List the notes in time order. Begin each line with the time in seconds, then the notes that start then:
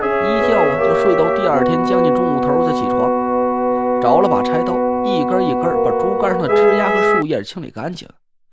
0.00 C#4 G#4 C#5 E5
0.39 B3
0.77 A#3 G4
1.51 B3 F#4 B4 D#5
5.71 A#3
6.46 G#3 G#4 E5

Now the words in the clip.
一觉啊，就睡到第二天将近中午头再起床，找了把柴刀，一根一根把竹竿上的枝丫和树叶清理干净。